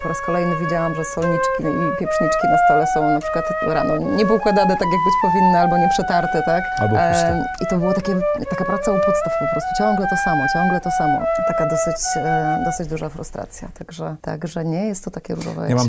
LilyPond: \new Staff \with { instrumentName = "flute" } { \time 4/4 \tempo 4 = 150 cis''2. c''4 | cis''4 dis''4 f''4 fis''8 f''8 | dis''2 cis''4 gis''4 | b''4 a''4 g''4 fis''4~ |
fis''2. e''8 d''8 | cis''8 d''8 cis''4 d''4 e''4 | fis''4 g''2 fis''4 | e''2 fis''2 | }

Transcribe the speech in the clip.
po raz kolejny widziałam, że solniczki i pieprzniczki na stole są na przykład rano niepoukładane tak, jak być powinny, albo przetarte, tak? Albo puste. I to było takie, taka praca u podstaw po prostu, ciągle to samo, ciągle to samo. Taka dosyć, e, dosyć duża frustracja, także, także nie jest to takie różowe, Ja mam